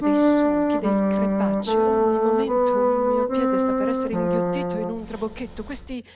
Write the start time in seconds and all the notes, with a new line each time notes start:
0.00 D4
0.82 G3
1.65 A3
2.46 B3
3.28 C4
4.12 F3